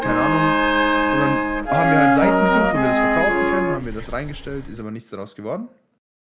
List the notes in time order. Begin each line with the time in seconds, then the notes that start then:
0.00 G#3 D#4 C5 G#5
1.65 C#4 G#4 F5
2.16 F#3 A#4 D#5
2.46 C4
2.60 A#3
2.72 G#3 C4 G#4
3.25 C#3 F4 C#5